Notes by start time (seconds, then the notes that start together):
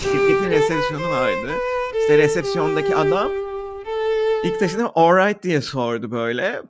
0.02 G4
0.49 A4
0.70 B4
0.97 C5
1.48 B4
1.92 A4
2.40 G4
3.84 A4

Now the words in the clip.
Şirketin resepsiyonu vardı. İşte resepsiyondaki adam ilk taşıdım alright diye sordu böyle.